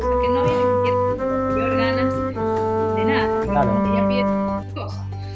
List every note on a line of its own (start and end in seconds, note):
0.00 1.15 B3
1.17 2.32 C4
2.35 3.46 A3
3.46 4.62 G3